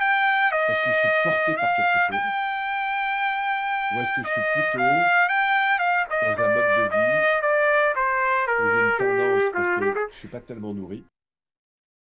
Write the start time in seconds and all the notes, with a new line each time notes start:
0.00 G5
0.51 D#5
1.57 F5
2.11 G5
4.24 D#5
4.77 F5
5.29 G5
5.78 F5
6.10 D#5
6.37 D5
6.91 D#5
7.41 D5
7.95 C5
8.47 A#4
8.99 G4
9.54 F4
9.81 G4
9.95 G#4